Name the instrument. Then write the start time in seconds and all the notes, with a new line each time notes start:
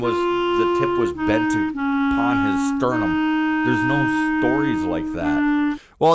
clarinet
0.00 F4
1.14 D#4
1.73 C#4
2.87 D#4
5.18 D4